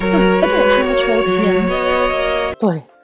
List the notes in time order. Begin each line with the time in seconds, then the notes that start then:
0.00 F#3 F#4 A#4 C#5
0.41 G#3 B4
0.82 A#3 C#5
1.26 F#3
1.68 B3 D#5
2.10 A#3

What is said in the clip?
对，而且他要抽签。对，